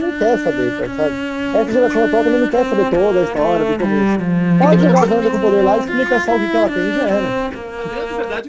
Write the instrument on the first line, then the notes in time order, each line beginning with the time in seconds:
cello
0.00 D4
0.86 C#4
1.71 D4
2.52 C4
2.95 A#3
3.37 A3
3.81 G3
4.19 F3
5.06 C4
5.87 F4
6.27 E4
6.67 D4
7.08 C4
7.54 A#3